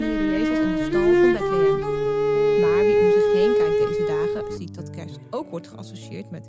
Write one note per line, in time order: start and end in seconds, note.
0.00 0.91 D#4
0.91 1.37 F4
1.38 1.82 G4
1.82 4.57 G#4